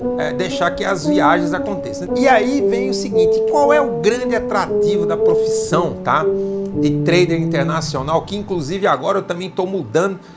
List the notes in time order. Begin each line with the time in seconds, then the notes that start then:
0.00 B3
0.49 C#4
1.04 D4
1.55 C#4
2.07 B3
2.57 G3
3.12 A3
3.62 A#3
4.12 B3
4.68 G#3
5.17 A3
5.71 F#3
6.20 G3
6.74 D3
7.25 E3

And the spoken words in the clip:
é, deixar que as viagens aconteçam. E aí vem o seguinte: qual é o grande atrativo da profissão, tá? De trader internacional, que inclusive agora eu também estou mudando,